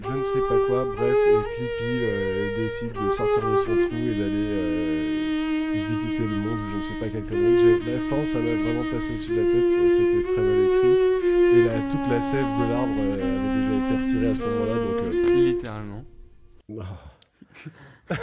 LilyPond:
\new Staff \with { instrumentName = "viola" } { \time 4/4 \tempo 4 = 123 g'2 gis'4 ais'4~ | ais'2 g'8 gis'8 g'8 f'8 | dis'1~ | dis'2. f'4 |
dis'2. f'4~ | f'4 fis'2 f'4 | cis'2. c'4~ | c'4. ais4. f'4 | }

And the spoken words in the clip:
je ne sais pas quoi, bref, et Clippy décide de sortir de son trou et d'aller visiter le monde ou je ne sais pas quelle connerie. La fin, ça m'a vraiment passé au-dessus de la tête, euh, c'était très mal écrit. Et là, toute la sève de l'arbre euh, avait déjà été retirée à ce moment-là, donc euh, Littéralement. ah.